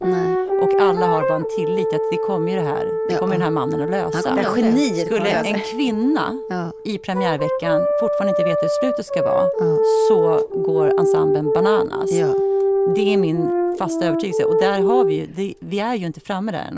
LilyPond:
\new Staff \with { instrumentName = "horn" } { \time 4/4 \tempo 4 = 126 fis'4 g'4 a'8 c''8 a'4~ | a'1~ | a'1~ | a'2. b'8 c''8 |
d''2. cis''4 | a'2 g'2 | a'4 g'2. | f'4 e'4 a'4 g'4 | }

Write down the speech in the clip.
Nej. Och alla har bara en tillit att det kommer ju det här, det Ja. kommer den här mannen att Han lösa. geniet kommer Skulle lösa en kvinna Ja. i premiärveckan fortfarande inte veta hur slutet ska vara Ja. så går ensemblen bananas. Ja. Det är min fasta övertygelse. Och där har vi ju, det, vi är ju inte framme där än.